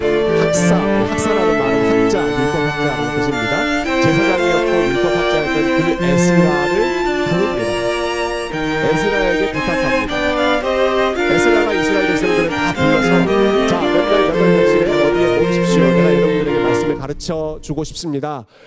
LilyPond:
<<
  \new Staff \with { instrumentName = "violin" } { \time 4/4 \tempo 4 = 113 d''2 e''2 | fis''2~ fis''16 f''4 g''8.~ | g''16 f''8 g''2~ g''8 a''8.~ | a''2~ a''16 ais''4.~ ais''16 |
g''2 gis''4 g''8 f''8 | dis''4 f''4 g''4 gis''8 g''8 | f''4 dis''4 d''4 c''4 | d''8 dis''8 c''2 ais'4 | }
  \new Staff \with { instrumentName = "violin" } { \time 4/4 f'8 g'8 a'2.~ | a'2.~ a'16 c''8.~ | c''4~ c''16 d''4 c''4.~ c''16~ | c''4~ c''16 d''2~ d''8. |
ais'2 c''4 d''4 | c''4 ais'2 gis'8 ais'8 | c''8 gis'8 g'4 f'8 g'8 a'4 | ais'4. a'16 g'16 a'4 f'4 | }
  \new Staff \with { instrumentName = "viola" } { \time 4/4 a4 d'2 cis'4 | d'2.~ d'16 e'8.~ | e'16 f'2 e'4 f'8.~ | f'1 |
dis'2. d'4 | g'4 f'4 dis'4. d'8 | c'4 ais8 c'8 d'8 dis'8 f'4~ | f'4. c'8 f'8 dis'8 d'4 | }
  \new Staff \with { instrumentName = "cello" } { \time 4/4 d8 e8 f8 g8 a4 a,4 | d2~ d16 d'4 c'8 ais16~ | ais16 a4 ais4 c'4 f8.~ | f16 f'8 e'8 d'8 c'8 ais4.~ ais16 |
dis4 dis'4 c'4 b4 | c'4 d'4 dis'8 d'8 c'8 ais8 | gis8 f8 g8 a8 ais4 f8 dis8 | d8 ais,8 f2 ais,4 | }
>>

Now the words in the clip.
학사, 학사라는 말은 학자, 율법 학자라는 뜻입니다. 제사장이었고 율법 학자였던 그 에스라를 부릅니다. 에스라에게 부탁합니다. 에스라가 이스라엘 백성들을 다 불러서 자, 몇 날, 몇 월, 며칠에 어디에 모이십시오. 내가 여러분들에게 말씀을 가르쳐 주고 싶습니다.